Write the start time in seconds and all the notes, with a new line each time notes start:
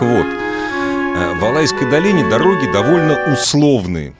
0.00 C#4 F4 G#4 G#5
0.36 D#4
0.69 C#4 F4 C#5
1.41 F#3 F#4 A5
1.73 G#3 B4
2.08 A3 C#5
2.77 B3 D5 G5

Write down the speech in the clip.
вот, В Алайской долине дороги довольно условные,